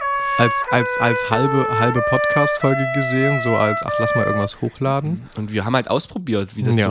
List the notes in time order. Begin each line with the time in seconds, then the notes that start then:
0.00 C#5
0.66 B4
1.31 A4
1.95 D5
2.60 E5
3.86 D5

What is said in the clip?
als, als, als halbe, halbe Podcast-Folge gesehen, so als, ach, lass mal irgendwas hochladen. Und wir haben halt ausprobiert, wie das Ja.